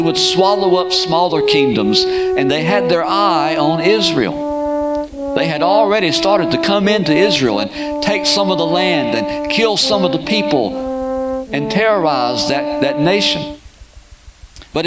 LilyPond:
\new Staff \with { instrumentName = "horn" } { \time 4/4 \tempo 4 = 141 fis'2. gis'4 | fis'2 b4 e'4~ | e'2 d'2 | cis'4 d'4 e'2 |
a8 d'4 cis'8 d'2~ | d'2. c'4 | d'4 c'2 a4 | d'1 | }